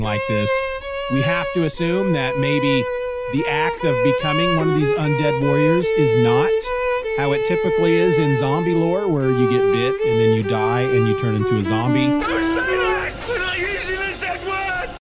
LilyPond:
\new Staff \with { instrumentName = "violin" } { \time 4/4 \tempo 4 = 147 c''2 cis''2~ | cis''16 b'2.~ b'8.~ | b'16 ais'4 b'4 cis''4 fis'8 gis'16~ | gis'16 ais'4 b'4 a'4.~ a'16~ |
a'16 b'4 a'2~ a'8.~ | a'2~ a'8 g'4.~ | g'8 a'4 g'2~ g'8 | fis'8 e'8 d'4 e'4 fis'4 | }